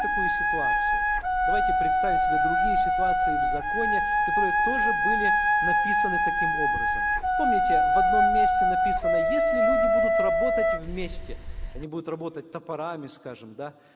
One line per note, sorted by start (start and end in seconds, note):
0.00 1.20 G#5
1.22 3.60 F#5
3.60 7.20 G#5
7.21 9.01 F#5
9.01 10.81 E5